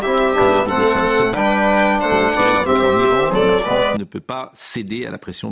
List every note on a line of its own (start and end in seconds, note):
0.00 0.36 C4
0.00 0.33 E4
0.00 0.66 G4
0.00 0.67 E5
0.33 0.68 B3
0.33 0.66 D4
0.66 1.34 A3
0.66 1.33 C4
0.66 1.31 A4
0.66 1.34 F#5
1.33 2.01 G3
1.33 2.63 D4
1.33 1.99 B4
1.33 2.00 G5
2.00 2.34 A3
2.00 2.33 C5
2.00 2.65 F#5
2.34 2.66 B3
2.34 2.65 D5
2.63 3.62 C4
2.63 3.30 C4
2.63 3.30 G4
2.63 3.31 E5
3.30 3.63 F#3
3.30 3.63 A4
3.30 3.97 D5
3.64 3.97 G#3
3.64 3.97 B3
3.64 3.97 B4